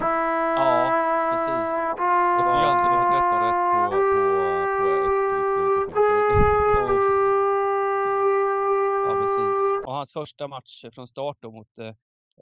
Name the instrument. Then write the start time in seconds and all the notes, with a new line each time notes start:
trombone
0.00 E4
1.97 F4
3.91 G4
5.94 G#4
6.86 G4